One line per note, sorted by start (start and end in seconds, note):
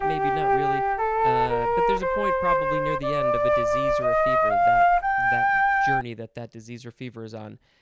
0.00 0.98 G4
0.98 1.48 A4
1.48 1.98 A#4
2.01 3.01 C5
3.01 4.01 D5
4.01 4.50 D#5
4.50 5.00 F5
5.01 6.01 G5